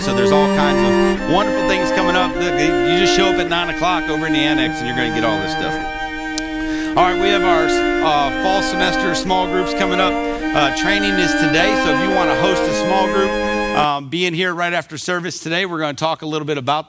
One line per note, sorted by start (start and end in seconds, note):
0.00 1.16 G3
0.00 0.58 G4
0.00 1.18 D5
0.00 1.16 A#5
0.59 1.17 F4
1.17 2.32 C4
1.17 2.34 D#4
1.17 2.91 C5
1.17 2.32 A5
2.32 3.48 D4
2.32 3.49 F4
2.32 3.50 F5
2.91 11.54 A#4
3.50 4.64 D#4
3.50 6.94 D#4
3.50 6.96 G5
4.64 5.80 D#3
5.81 6.96 D#4
6.94 8.12 D4
6.94 8.09 F4
6.94 8.07 F5
8.07 9.25 C4
8.07 9.25 D#4
8.07 9.22 G5
9.25 10.39 A#3
9.25 10.40 D4
9.25 10.41 F5
10.39 10.97 D#4
10.39 13.84 D#4
10.39 12.71 G5
10.97 11.55 D4
11.54 12.11 C4
11.54 13.84 C5
12.11 12.69 A#3
12.69 13.84 G#3
12.69 13.84 G#5